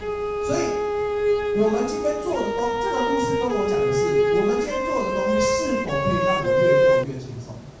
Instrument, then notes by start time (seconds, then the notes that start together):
violin
0.00 G#4
2.34 A#4
3.50 G#4
4.68 C5
5.88 C#5
6.45 C5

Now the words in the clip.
所以，我们今天做的东，这个故事跟我讲的是，我们今天做的东西是否可以让我越做越轻松？